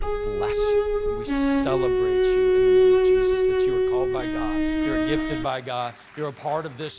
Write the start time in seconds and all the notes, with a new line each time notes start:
0.02 G#4
1.27 C#4
1.67 F#4
4.18 D#4